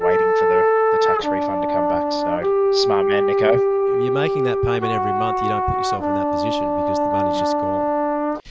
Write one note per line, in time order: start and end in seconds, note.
0.00 1.20 A4
1.22 2.41 D4
2.41 4.81 G4
4.81 5.99 F#4
5.99 8.39 D4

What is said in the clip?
waiting for the the tax refund to come back. So smart man, Nico. If you're making that payment every month, you don't put yourself in that position because the money's mm. just gone.